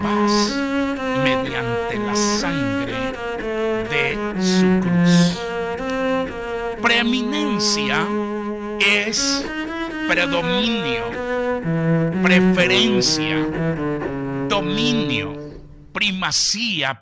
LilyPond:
\new Staff \with { instrumentName = "cello" } { \time 4/4 \tempo 4 = 124 gis4 cis'4 c'4 ais4 | gis4 cis'4 c'8 ais8 a4 | ais8 gis8 fis4 f4 ais4 | c'4 ais4 gis2~ |
gis2. cis'8 dis'8 | e'8 dis'8 cis'8 b8 ais4 b4 | e4 fis4 b,4 dis4 | e8 d8 cis4 d2 | }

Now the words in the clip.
paz mediante la sangre de su cruz. Preeminencia es predominio, preferencia, dominio, primacía,